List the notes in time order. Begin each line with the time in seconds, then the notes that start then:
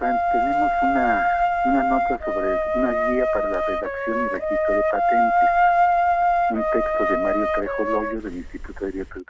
0.00 F5
2.20 D#5
3.83 C#5
4.38 D#5
4.92 F5
6.54 D#5
7.64 C#5